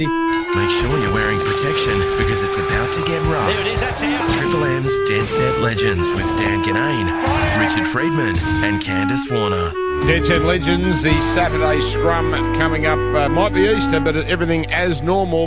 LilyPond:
\new Staff \with { instrumentName = "clarinet" } { \time 4/4 \tempo 4 = 136 e'4 f'4 g'2~ | g'1~ | g'4 d'8 e'8 f'4 g'4 | a'4 g'8 f'8 e'2~ |
e'4 dis'4 e'4 dis'4 | cis'4 gis'4 fis'4 gis'4 | cis'8 dis'8 e'4 fis'4 gis'8 fis'8 | e'4 fis'4 e'8 d'8 cis'4 | }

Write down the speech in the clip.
Make sure you're wearing protection because it's about to get rough. There it is, that's out. Triple M's Dead Set Legends with Dan Ginnane, Richard Freedman, and Candice Warner. Dead Set Legends, the Saturday scrum coming up. Uh, might be Easter, but everything as normal.